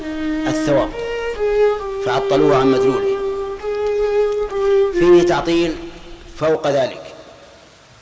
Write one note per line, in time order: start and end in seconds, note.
0.00 0.90 D#4
0.92 1.34 A#4
1.34 1.79 G#4
1.79 3.58 G4
3.59 4.49 G#4
4.50 4.93 G4
4.93 5.37 F4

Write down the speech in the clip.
الثواب فعطلوه عن مدلوله. فيه تعطيل فوق ذلك